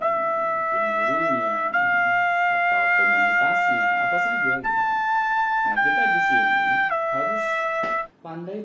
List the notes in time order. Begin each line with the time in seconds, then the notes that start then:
0.00 E5
1.72 F5
4.63 A5
5.75 G5
6.90 E5